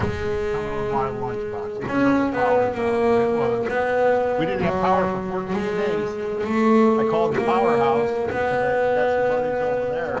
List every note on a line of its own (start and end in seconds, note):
0.00 1.83 G#3
1.87 2.32 C#4
2.32 2.74 B3
2.74 3.66 A#3
3.68 4.61 B3
4.61 5.53 F#3
5.53 6.44 G#3
6.44 7.36 A3
7.37 8.30 A#3
8.30 10.15 B3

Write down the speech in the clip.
He said, He's coming with my lunchbox, even though the power's out. And it was. We didn't have power for 14 days. I called the powerhouse because I got some buddies over there.